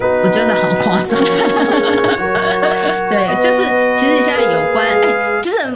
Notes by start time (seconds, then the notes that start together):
0.00 B3 D#4 F#4 B4
1.07 A#3 C#4 C#5
1.64 G#4
2.16 F#3 F#4 A#4
3.27 B3 B4 D#5
4.34 A#3 G#4 F5
4.89 G#3